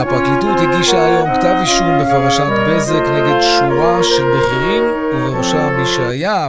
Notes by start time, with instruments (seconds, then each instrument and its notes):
0.00 bassoon C#4, clarinet F4, oboe C#5, flute G#5
0.45 bassoon C4, oboe C5
0.85 bassoon A#3, oboe C#5, flute F#5
1.24 bassoon C4, clarinet D#4, oboe D#5
1.64 bassoon C#4, clarinet F4, flute F5
2.06 clarinet G#4, oboe C#5
2.46 bassoon G3, clarinet A#4, flute D#5
2.86 bassoon A3, clarinet F4, oboe C5
3.28 flute F5
3.68 bassoon A#3, oboe A#4, flute C#5
4.09 flute C5
4.46 bassoon D#3, clarinet F#4, flute C#5
4.90 clarinet D#4
5.31 bassoon F3, clarinet C4, oboe A4
5.72 clarinet F4